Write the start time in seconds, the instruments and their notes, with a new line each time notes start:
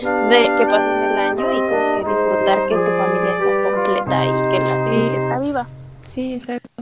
0.00 tuba B3, trombone D4, horn G4, trumpet F5
0.67 trumpet G5
1.37 tuba C4, trombone C4, trumpet D#5
1.68 tuba A#3, trombone D4
2.01 tuba G#3, trombone D#4, trumpet C5, horn C5
2.39 tuba G3
2.70 tuba F3, trombone G#4, trumpet D5
3.37 tuba G3, trombone G4, horn B4
3.75 trombone F4
4.05 tuba C3, trombone D#4, horn G4, trumpet C5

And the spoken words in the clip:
de que pasó en el año y como que disfrutar que tu familia está completa y que la y Sí. que está viva. Sí, exacto.